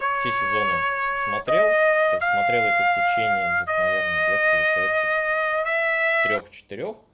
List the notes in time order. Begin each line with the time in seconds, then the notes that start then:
0.00 C#5
1.47 D#5
2.20 F5
3.67 D#5
5.64 E5